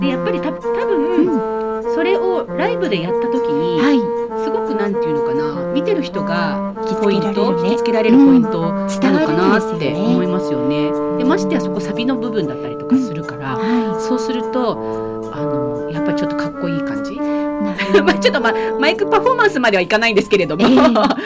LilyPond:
\new Staff \with { instrumentName = "bassoon" } { \time 4/4 \tempo 4 = 98 f4 ais4 a4 ais4 | f4 ais2 a4 | ais4 f4 g4 a4 | ais4.~ ais16 a16 g4 a4 |
d1~ | d2 a2 | a,4 d4 d'4 cis'4 | d'4 g4 a4 d4 | }